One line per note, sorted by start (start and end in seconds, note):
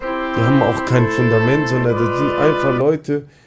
0.00 0.94 C4
0.00 1.92 E4
0.00 0.91 G4
0.00 1.89 C5
0.91 1.90 A3
0.91 1.86 A4
1.88 2.81 G#3
1.88 2.81 F4
1.88 2.81 B4
1.88 2.81 D5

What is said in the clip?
die haben auch kein Fundament, sondern das sind einfach Leute,